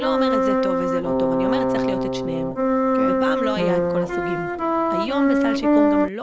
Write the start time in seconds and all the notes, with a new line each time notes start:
0.00 C4
1.03 C3
2.54 C4
3.55 F3
4.07 F4
4.58 E4
5.07 C#4
5.61 D4